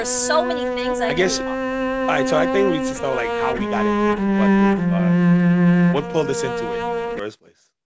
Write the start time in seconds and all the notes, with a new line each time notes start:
0.00 B3
1.19 C4
2.95 A#3
3.58 G#3
4.17 G3
4.77 F3
5.97 A#3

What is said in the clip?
are so many things. That I guess- All right, so I think we should start like how we got into it. What was uh what pulled us into it in the first place?